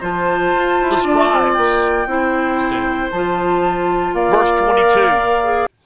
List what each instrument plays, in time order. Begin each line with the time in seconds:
0.00 bassoon F3, clarinet F4, oboe C5, flute A5
0.54 bassoon F4
0.81 bassoon E4
1.03 bassoon D4, oboe D5
1.32 bassoon C4
1.53 bassoon A#3, flute G5
2.06 bassoon C4, clarinet E4, oboe C5
3.10 bassoon F3, clarinet F4, flute A5
4.13 bassoon A#3, oboe D5, flute F5
4.70 clarinet A#4
5.43 clarinet G#4